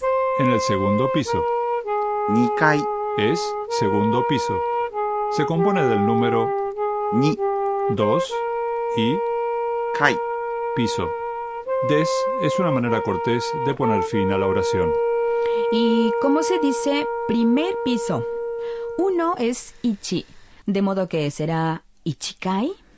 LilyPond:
\new Staff \with { instrumentName = "saxophone" } { \time 4/4 \tempo 4 = 98 c''2 ais'4 gis'4~ | gis'2 ais'2 | gis'4 g'2 gis'4 | g'4 c''8 ais'2~ ais'8~ |
ais'2. c''4~ | c''4 ais'4. a'8 ais'4~ | ais'1~ | ais'1 | }